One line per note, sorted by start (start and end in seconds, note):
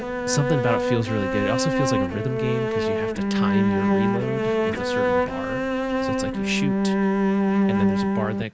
0.00 1.05 B3
1.06 2.10 C4
2.10 3.15 A3
3.17 4.20 G3
4.20 4.73 A3
4.76 5.28 B3
5.28 6.33 C4
6.33 8.43 G3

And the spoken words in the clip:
something about it feels really good. It also feels like a rhythm game because you have to time your reload with a certain bar. So it's like you shoot, and then there's a bar that